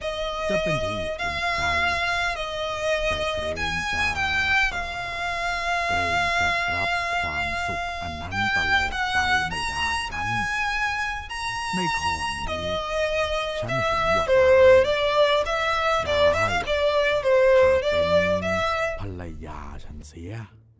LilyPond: \new Staff \with { instrumentName = "violin" } { \time 4/4 \tempo 4 = 101 dis''2 f''2 | dis''2 gis''4 g''4 | f''1~ | f''2 g''4 fis''4 |
ais''4 gis''2 ais''4~ | ais''4 dis''2 e''4 | c''4 d''4 e''4 d''8 e''16 f''16 | d''4 c''4 d''4 e''4 | }